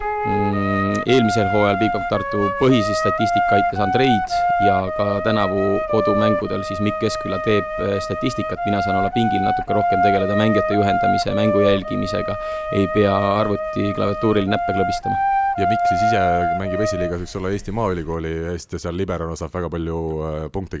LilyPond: \new Staff \with { instrumentName = "flute" } { \time 4/4 \tempo 4 = 112 gis'4 dis''4 f''2 | cis''4 dis''4 f''4 fis''4 | f''4 dis''2 d''4 | dis''1 |
f''4 fis''4 f''4 dis''4 | f''4 d''4 dis''2~ | dis''2. f''4 | g''4 f''2 dis''4 | }